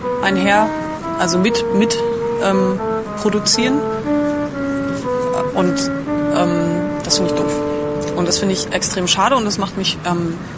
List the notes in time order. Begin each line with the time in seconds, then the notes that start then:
0.00 B3
0.25 C#4
0.53 D#4
1.00 E4
1.47 A#3
2.50 B3
2.77 A3
3.04 G#3
3.51 A3
4.03 D4
4.51 C#4
5.02 B3
5.52 C#4
6.05 D4
7.07 D3